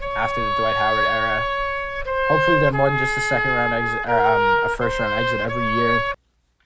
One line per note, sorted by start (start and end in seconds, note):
0.00 2.05 C#5
2.05 2.72 C5
2.72 4.07 G#4
4.07 4.75 A#4
4.80 5.48 C5
5.48 6.15 C#5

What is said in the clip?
after the Dwight Howard era. Hopefully they're more than just a second round exit or um, a first round exit every year.